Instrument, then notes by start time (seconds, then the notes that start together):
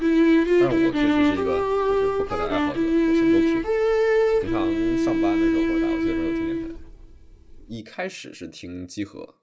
viola
0.00 E4
0.46 F4
0.71 E4
0.93 D4
1.36 G4
2.29 G#4
2.50 D4
2.75 E4
3.64 A4
4.46 E4